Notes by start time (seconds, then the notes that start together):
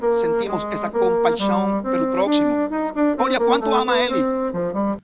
0.00 A#3
0.46 G#3
0.92 A#3
1.38 G3
1.83 C4
2.25 D4
2.70 D#4
2.94 D4
3.16 C4
3.38 A#3
3.59 A3
3.85 B3
4.08 C4
4.53 F3
4.73 G3